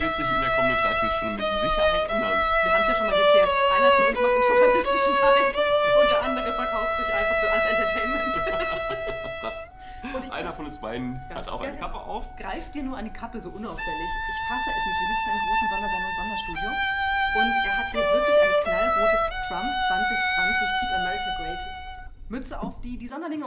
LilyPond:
\new Staff \with { instrumentName = "violin" } { \time 4/4 \tempo 4 = 87 e''2 dis''4 e''4~ | e''8 d''8 cis''4 b'4 cis''4 | d''4 e''2.~ | e''2 fis''2~ |
fis''1 | a''1 | g''2 d''4 e''4 | fis''1 | }